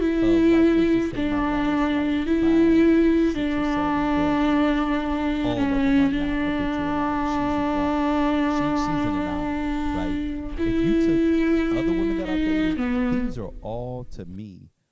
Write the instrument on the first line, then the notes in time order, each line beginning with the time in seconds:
viola
0.00 E4
1.15 D4
2.26 E4
3.34 D4
5.56 C#4
6.11 D4
10.57 E4
12.24 D#4
12.76 B3